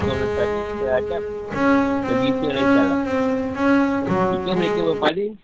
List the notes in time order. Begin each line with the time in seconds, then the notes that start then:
0.00 G#3
1.53 C#4
2.02 C4
2.54 C#4
3.05 C4
3.55 C#4
4.07 F#3
4.54 G#3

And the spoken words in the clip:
kaum Nasrani terhadap Nabi Isa AS. Jika mereka berpaling,